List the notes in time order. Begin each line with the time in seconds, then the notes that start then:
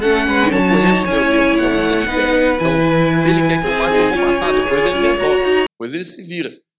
0.00 A3 C#4 A4 F#5
0.27 G#3 B4
0.51 F#3 C#5 A5
0.81 D#4
1.05 C#4 E4 G#5
1.58 A3 F#5
2.06 B3 D#4 B4
2.58 E3 E4 G#5
3.62 C4 G#4
3.90 D#4
4.14 C#4 F4 C#5
4.40 D#4 F#4
4.65 F4 G#4
4.92 C#4 F4
5.18 F#4 A#5
5.43 D#4